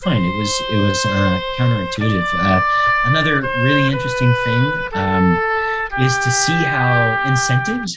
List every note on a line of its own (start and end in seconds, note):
0.02 1.99 C5
2.00 3.42 D5
3.42 3.91 C5
3.92 4.90 B4
4.91 5.90 A4
5.90 7.87 G4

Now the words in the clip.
find. It was, it was uh, counterintuitive. Uh, another really interesting thing um, is to see how incentives